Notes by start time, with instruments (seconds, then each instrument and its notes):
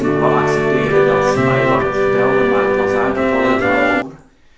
0.00 tuba D3, cello A3, clarinet F#4, trumpet D5
0.87 tuba G3, cello B3, clarinet G4
1.35 tuba C3, cello C4, trumpet E5
1.80 tuba G3, cello B3, trumpet D5
3.14 tuba C4, cello C4, trumpet E5
3.59 tuba B3, cello D4, trumpet F5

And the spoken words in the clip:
nog wel accepteren dat ze mij wat vertelden, maar het was eigenlijk al heel gauw over.